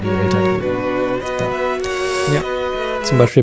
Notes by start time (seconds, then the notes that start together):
0.00 F#3 F#4 A#4 C#5
0.59 B2 D4 F#4 B4
1.19 B3 F#4 B4 D#5
1.51 E5
1.79 A#3 C#5 F#5
2.40 B3 B4 D#5
2.74 A3
3.00 G#3 G#4 E5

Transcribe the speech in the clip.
die Eltern geben. Da. ja. Zum Beispiel